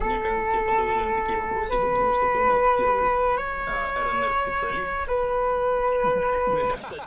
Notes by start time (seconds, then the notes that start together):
0.00 A4
1.69 B4
3.37 C#5
5.07 B4